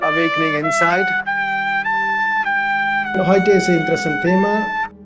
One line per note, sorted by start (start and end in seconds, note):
0.00 0.62 D5
0.62 0.90 E5
0.90 1.21 F#5
1.25 1.84 G5
1.84 2.45 A5
2.45 3.04 G5
3.04 4.26 F#5
4.26 4.87 A5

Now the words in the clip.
Awakening Inside. Heute ist ein interessantes Thema,